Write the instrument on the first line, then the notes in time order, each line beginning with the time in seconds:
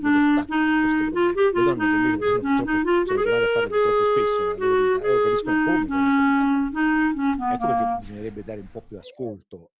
clarinet
0.00 D4
0.48 D#4
1.12 F4
1.34 G4
1.52 F4
1.76 D#4
2.18 G#4
2.40 C#4
2.64 D#4
2.84 F4
3.06 F#4
3.16 G#4
3.25 A#4
3.69 G#4
4.57 F#4
5.00 G#4
5.42 D#4
5.86 C#4
6.72 D#4
7.14 C#4
7.37 B3
7.57 A#3